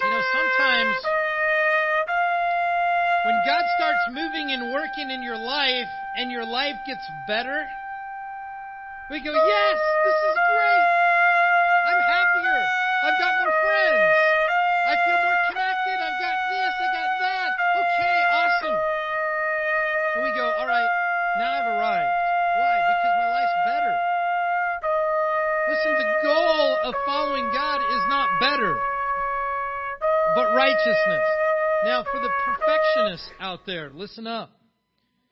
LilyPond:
\new Staff \with { instrumentName = "trumpet" } { \time 4/4 \tempo 4 = 58 c''4 dis''4 f''2 | g''1~ | g''4 dis''4 f''2 | fis''4 dis''4 f''4 fis''4~ |
fis''4 f''4 dis''2 | f''1 | dis''2 cis''2~ | cis''4 dis''2 cis''8 dis''8 | }